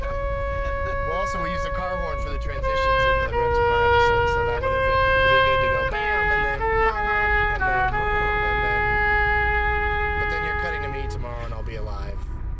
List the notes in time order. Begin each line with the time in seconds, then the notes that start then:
0.00 C#5
2.62 C5
3.31 A#4
4.61 C5
5.91 G#4
6.59 A4
6.94 G#4
7.59 F#4
7.92 G#4